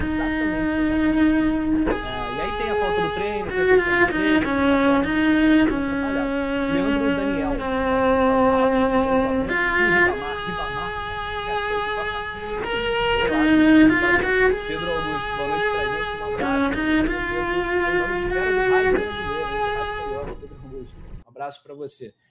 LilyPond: \new Staff \with { instrumentName = "cello" } { \time 4/4 \tempo 4 = 95 dis'2. gis'4~ | gis'4. fis'8 f'8 dis'8 cis'4 | dis'4 cis'2. | c'2. f'4 |
gis'1 | ais'4 dis'4 f'8 fis'8 gis'4~ | gis'2 cis'8 dis'8 f'4~ | f'4 fis'4 gis'2 | }